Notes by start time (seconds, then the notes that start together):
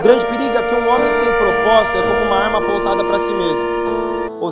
0.00 A#3 A#4 D5 F5
2.58 F4 A#5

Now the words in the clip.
grande perigo é que um homem sem propósito é como uma arma apontada para si mesmo. Ou